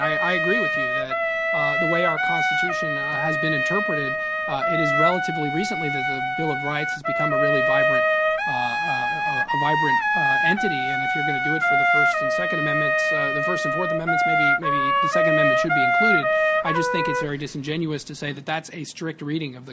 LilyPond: \new Staff \with { instrumentName = "trumpet" } { \time 4/4 \tempo 4 = 111 dis''2 e''2 | fis''4 dis''2.~ | dis''8 e''4 fis''2~ fis''8~ | fis''4 e''8 dis''2 gis''8~ |
gis''4. ais''4 gis''4 fis''8~ | fis''4. f''4 dis''4.~ | dis''2 f''4 cis''4 | dis''4 f''4 dis''8. cis''16 b'4 | }